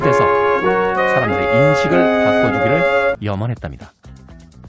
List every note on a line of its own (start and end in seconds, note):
0.00 0.60 C#4
0.00 0.62 F4
0.00 0.62 G#4
0.00 0.96 C#5
0.60 1.24 F#3
0.60 1.23 F#4
0.60 0.94 A#4
0.95 1.26 C5
0.95 1.27 D#5
1.23 1.89 C#4
1.23 3.12 G#4
1.23 1.88 C#5
1.23 1.91 F5
1.88 2.52 C4
1.88 2.52 D#5
1.88 2.51 F#5
2.51 3.15 C#4
2.51 3.15 C#5
2.51 3.14 F5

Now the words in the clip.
돼서 사람들의 인식을 바꿔주기를 염원했답니다.